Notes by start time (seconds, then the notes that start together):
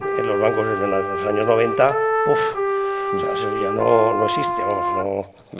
0.00 G4
1.89 A4
2.54 G4
3.79 F4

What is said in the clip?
en los bancos en los años 90, puff, o sea, eso ya no, no existe, vamos, no,